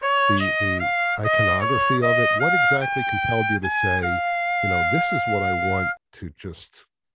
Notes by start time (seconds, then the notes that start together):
0.01 C#5
0.39 D#5
0.79 F5
1.23 D#5
1.60 C#5
2.01 D#5
2.40 F5
2.81 G5
3.61 G#5
4.01 F5